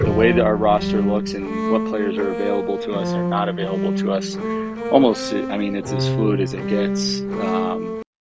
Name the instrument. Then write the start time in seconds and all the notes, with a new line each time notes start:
double bass
0.02 F3
0.75 G3
1.45 A3
2.22 A#3
2.93 F3
3.65 G3
4.40 A3
4.76 A#3
5.11 C4
5.85 C3
6.59 G3
7.34 A3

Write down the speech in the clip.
the way that our roster looks and what players are available to us or not available to us, almost i mean it's as fluid as it gets um,